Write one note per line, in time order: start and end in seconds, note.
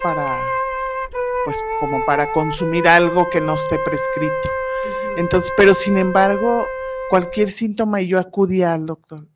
0.00 1.08 C5
1.13 1.47 B4
1.47 2.57 A4
2.57 2.94 B4
2.96 7.50 C5